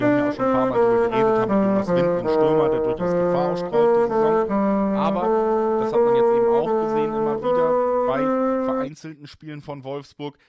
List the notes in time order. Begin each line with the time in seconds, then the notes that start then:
0.00 D4
0.38 C4
0.72 A#3
1.10 A3
1.47 G3
1.86 F3
2.22 D#3
2.98 F3
3.71 A#3
4.08 A3
4.48 G3
5.20 A3
5.92 A#3
6.63 A3
7.41 B3
8.13 C4